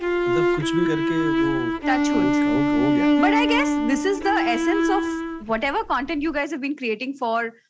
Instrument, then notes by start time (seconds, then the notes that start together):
violin
0.00 F4
0.61 E4
1.81 D4
4.22 E4